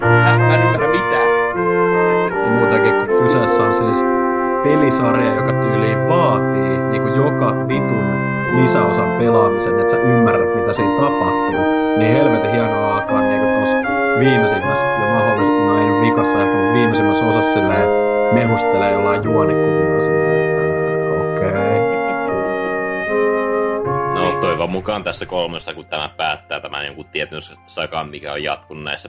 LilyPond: <<
  \new Staff \with { instrumentName = "trumpet" } { \time 4/4 \tempo 4 = 78 ais'8 c''8 d''4 c''4 ais'4 | a'4 g'2.~ | g'2 c''2 | d''2 ais''4 g''4~ |
g''4 gis''4 f''8 g''8 gis''4 | ais''4 gis''4 g''4 f''4~ | f''4 dis''2. | f''4 dis''2 cis''4 | }
  \new Staff \with { instrumentName = "horn" } { \time 4/4 f'4 ais'4 a'4 g'4 | f'2 e'8 d'8 e'4~ | e'2. f'4~ | f'2 ais'2~ |
ais'4 c''4 gis'4 cis''8 c''8 | ais'2. c''4 | ais'8 gis'8 g'2. | ais'2 gis'2 | }
  \new Staff \with { instrumentName = "trombone" } { \time 4/4 d'8 dis'8 f'4. dis'8 d'4 | c'1~ | c'2 g4 a4 | ais2 f'4 dis'4~ |
dis'2 cis'8 dis'8 f'4~ | f'2 dis'2 | d'4 ais2. | cis'2 c'4 f'4 | }
  \new Staff \with { instrumentName = "tuba" } { \time 4/4 ais,4 ais4 f4 g4 | a8 ais8 c'2 c4~ | c2. f4 | ais2 d'4 dis'4 |
cis'4 c'4 cis'4 cis4 | d'2 dis'4 gis4 | ais4 dis2. | ais4 fis4 gis4 cis4 | }
>>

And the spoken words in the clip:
häh, mä en ymmärrä mitään. Että, Ja muutenkin, kun kyseessä on siis pelisarja, joka tyyliin vaatii niin kuin joka vitun lisäosan pelaamisen, että sä ymmärrät, mitä siinä tapahtuu, niin helvetin hienoa alkaa niinku tossa viimeisimmässä ja mahdollis... no nyt vikassa ehkä, mutta viimeisimmässä osassa silleen mehustelee jollain juonikuvioa silleen, okei. Okay. No niin. toivon mukaan tässä kolmessa, kun tämä päättää tämän jonkun tietyn sakan, mikä on jatkunut näissä